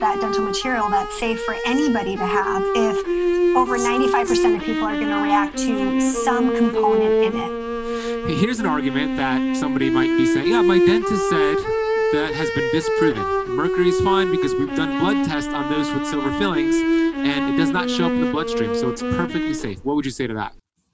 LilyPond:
\new Staff \with { instrumentName = "viola" } { \time 4/4 \tempo 4 = 98 g'4 gis'4 ais'4. gis'8 | g'4 f'4 g'4 f'8 dis'8 | d'4 c'4 ais4 a4 | ais2 c'2 |
e'4 f'4 g'4 a'4 | ais'4 a'8 g'8 fis'2 | cis'4 d'2 e'4 | cis'4 b4 ais4 b8 dis'8 | }